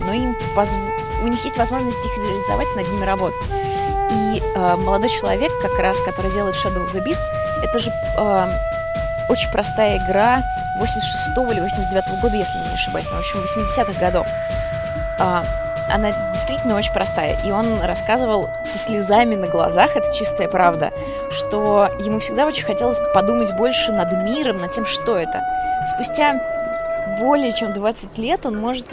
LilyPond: \new Staff \with { instrumentName = "flute" } { \time 4/4 \tempo 4 = 69 a'2 b'2 | g'4 a'4 b'4 cis''4 | dis''4 e''2 fis''4~ | fis''2. d''4 |
e''1~ | e''2 d''2 | cis''2 d''4 e''4 | cis''4 fis''4 e''2 | }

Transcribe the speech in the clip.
но им позв- у них есть возможность их реализовать, над ними работать. И э, молодой человек, как раз, который делает Shadow of the Beast, это же э, очень простая игра 86 или 89 года, если не ошибаюсь, ну, в общем, 80-х годов. Э, она действительно очень простая. И он рассказывал со слезами на глазах, это чистая правда, что ему всегда очень хотелось подумать больше над миром, над тем, что это. Спустя более чем 20 лет он может